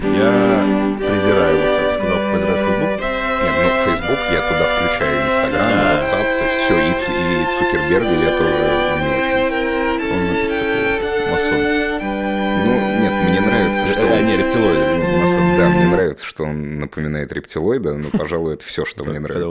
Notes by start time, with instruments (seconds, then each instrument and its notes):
0.00 cello G3, viola B3, violin D4 G4
0.97 cello B3, viola D4, violin G4 D5
1.97 cello G3, viola G4, violin B4
2.97 cello C4, violin C5 E5
3.99 cello B3, violin D5 F5
4.99 cello C4, violin C5 E5
5.50 cello D4, violin F5
5.98 cello E4, violin G5
7.00 viola F4, cello F4, violin A5
7.99 cello B3, violin D5 G5
9.00 cello C4, viola E4, violin C5
9.50 violin A#4
9.98 cello C#4, violin A4 A5
10.49 violin G5
11.00 viola D4, cello D4, violin F#5
11.99 cello G3, violin B4 G5
13.96 cello C4, viola E4, violin C5
15.01 cello F3, viola F4, violin A5